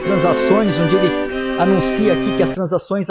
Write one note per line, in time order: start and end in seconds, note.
0.00 0.65 A3
0.00 0.64 C4
0.00 0.64 F#4
0.00 0.60 C5
0.60 1.29 B3
0.60 1.28 D4
0.60 2.54 G4
0.60 1.24 D5
1.30 2.54 C4
1.30 1.92 C4
1.30 2.54 D#5
1.92 2.54 C3